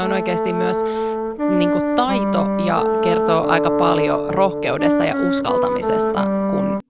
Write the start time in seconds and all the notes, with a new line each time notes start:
0.00 A3
1.37 D4
2.07 G3
2.75 A3
3.38 D3
4.77 D4
5.08 C#4
5.45 B3
5.80 A3
6.14 G3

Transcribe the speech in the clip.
on oikeasti myös niin taito ja kertoo aika paljon rohkeudesta ja uskaltamisesta, kun